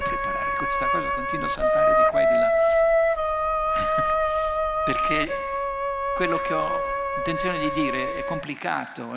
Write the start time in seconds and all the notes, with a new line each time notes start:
0.00 C#5
1.58 D#5
2.11 E5
3.15 D#5
5.27 C#5